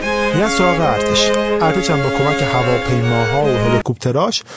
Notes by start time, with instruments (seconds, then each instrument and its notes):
0.00 cello G#3, viola G#4, violin C5 G#5
0.32 violin F#5
0.43 cello C#4, violin C#5 F5
0.79 cello G#3, violin C5 D#5
1.59 cello C#4, violin C#5 F5
2.62 cello C4
2.82 cello C#4
3.00 cello A#3, violin F#5
3.40 cello G#3, violin C5 D#5
3.61 viola F#4, violin A#4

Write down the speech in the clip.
میرن سراغ ارتش. ارتش هم با کمک هواپیماها و هلیکوپتراش